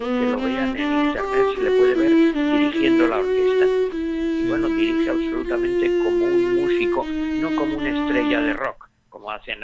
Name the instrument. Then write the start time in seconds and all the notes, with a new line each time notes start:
viola
0.00 B3
0.37 C4
0.77 D4
1.17 G4
1.56 F#4
1.95 E4
2.33 D4
2.73 E4
3.11 F#4
3.92 E4
5.44 F4
7.01 D#4
7.78 D4